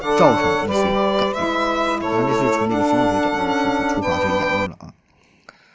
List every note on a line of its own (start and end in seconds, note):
0.00 0.67 D3
0.00 0.69 A4
0.00 0.33 D5
0.00 0.67 F#5
0.33 0.65 C#5
0.65 1.33 G3
0.65 1.34 G4
0.65 1.99 B4
0.65 1.33 D5
1.33 2.02 G#3
1.33 2.67 E4
1.33 2.00 E5
2.01 2.67 A3
2.01 4.01 A4
2.01 2.67 C#5
2.67 3.34 D4
2.67 4.67 D4
2.67 4.01 F#5
3.35 4.02 C#4
4.01 4.67 B3
4.01 4.67 B4
4.01 4.67 G5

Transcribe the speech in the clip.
造成一些改变啊。当然这是从这个生物学角度去去出发去研究了啊。